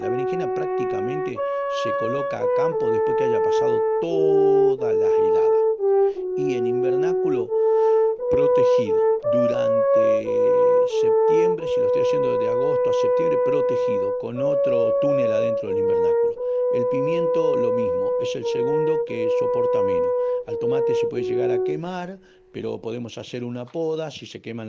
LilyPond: \new Staff \with { instrumentName = "horn" } { \time 4/4 \tempo 4 = 88 fis'2 cis''4. b'8 | a'2 g'4 a'4~ | a'8 g'8 fis'2 a'4 | b'4 a'8 d''8 cis''4 b'4 |
a'4 b'2.~ | b'4 cis''2 ais'4 | b'2. ais'4 | b'2 ais'4 fis'4 | }